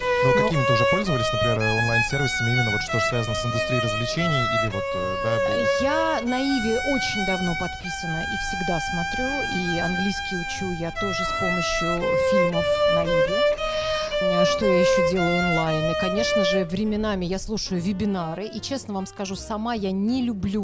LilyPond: \new Staff \with { instrumentName = "violin" } { \time 4/4 \tempo 4 = 115 b'4 cis''4 dis''4 gis''4 | fis''4. e''8 dis''2 | e''4 cis''2. | fis''2. g''4~ |
g''1~ | g''4 e''2 c''4 | d''4 c''8 d''8 dis''4 d''4 | c''4 f''4 dis''4 d''4 | }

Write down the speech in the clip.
Ну, Но- какими-то уже пользовались, например, онлайн-сервисами, именно вот что связано с индустрией развлечений или вот, э, да, бу- Я на Иве очень давно подписана и всегда смотрю, и английский учу я тоже с помощью фильмов на Иве. Э, Что я еще делаю онлайн? И, конечно же, временами я слушаю вебинары, и, честно вам скажу, сама я не люблю